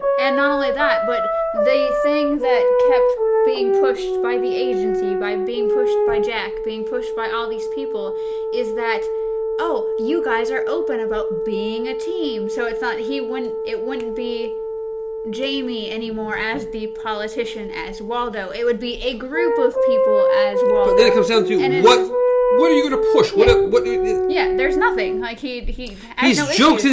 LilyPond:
\new Staff \with { instrumentName = "horn" } { \time 4/4 \tempo 4 = 76 cis''4 e''4 d''4 b'4 | a'8 g'8 fis'2 gis'4 | a'1~ | a'1~ |
a'1~ | a'1~ | a'8 ais'8 c''4 b'4 fis'4 | b'4 a'8 g'8 fis'2 | }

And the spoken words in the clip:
And not only that, but the thing that kept being pushed by the agency, by being pushed by Jack, being pushed by all these people, is that oh, you guys are open about being a team. So it's not he wouldn't it wouldn't be Jamie anymore as the politician as Waldo. It would be a group of people as Waldo. But then it comes down to what what are you going to push? What Yeah. what Yeah, there's nothing. Like he he has He's no jokes issues.